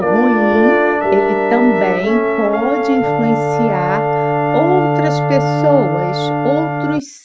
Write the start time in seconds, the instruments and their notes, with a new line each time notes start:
0.00 tuba A#3, trombone D4, horn F4, trumpet D5
0.51 tuba A3
1.01 tuba G3, horn A#4, trumpet E5
2.02 tuba A3, trombone C#4, horn A4
2.52 trumpet F5
3.00 tuba D3, trombone D4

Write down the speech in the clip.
ruim, ele também pode influenciar outras pessoas, outros